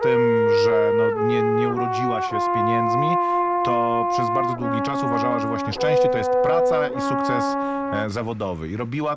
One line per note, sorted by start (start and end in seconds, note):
0.00 1.15 A#4
1.15 1.73 G#4
1.75 2.31 F#4
2.31 4.59 F4
4.59 5.75 C#4
5.76 6.92 B3
6.92 8.07 C#4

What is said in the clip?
tym, że no, nie, nie urodziła się z pieniędzmi, to przez bardzo długi czas uważała, że właśnie szczęście to jest praca i sukces e, zawodowy. I robiła